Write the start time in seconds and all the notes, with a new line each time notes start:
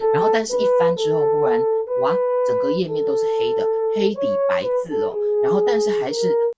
0.00 A4
0.49 B4
0.96 A4
1.87 B4
2.87 A4
4.15 C#5
4.61 B4
4.90 A4
5.11 G#4
6.08 A#4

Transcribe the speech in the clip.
然后，但是一翻之后，忽然哇，整个页面都是黑的，黑底白字哦。然后，但是还是